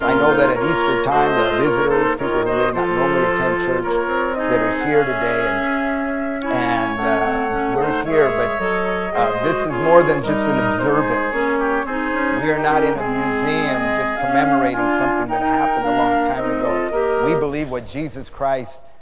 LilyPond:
<<
  \new Staff \with { instrumentName = "flute" } { \time 4/4 \tempo 4 = 110 ais'8 c''8 cis''4 dis''4 cis''8 c''8 | cis''8 dis''8 c''2 cis''4 | dis''8. fis''16 f''16 e''2~ e''8 gis''16~ | gis''8. fis''2 e''4 dis''16~ |
dis''4.~ dis''16 cis''4 dis''4 c''16~ | c''8. cis''4 c''4 ais'4 gis'16~ | gis'4 dis''4 f''4 gis''4 | g''4 f''4 dis''2 | }
  \new Staff \with { instrumentName = "oboe" } { \time 4/4 f'4 ais'4 c''4 ais'8 a'8 | ais'8 c''8 a'2 ais'4 | gis'2.~ gis'8. cis''16~ | cis''2~ cis''16 c''8 cis''4~ cis''16~ |
cis''8. c''4 gis'4 ais'4~ ais'16 | gis'4~ gis'16 g'8 gis'4~ gis'16 g'8. gis'16~ | gis'2. f'4 | ais'2~ ais'8 a'8 ais'4 | }
  \new Staff \with { instrumentName = "clarinet" } { \time 4/4 cis'8 dis'8 f'4 fis'8 f'4 dis'8 | f'8 fis'8 f'2. | dis'4 cis'2~ cis'8. e'16~ | e'8. cis'8 c'8 cis'8 dis'8 gis'4 a'16~ |
a'8. gis'8 fis'8 f'4 dis'4~ dis'16~ | dis'8. cis'4 dis'4. cis'8 c'16~ | c'2 cis'4 f'4 | dis'4 d'4 dis'8 f'8 g'4 | }
  \new Staff \with { instrumentName = "bassoon" } { \time 4/4 ais,4 ais4 a4 ais4 | dis4 f2 ais8 c'8~ | c'4 cis'2.~ | cis'8. a2 gis4 fis16~ |
fis8. gis4 cis4 g4 gis16~ | gis8. ais4 c'8 cis'8 dis'8 dis8 gis16~ | gis2 cis'4 d'4 | dis'4 ais4 c'4 ais4 | }
>>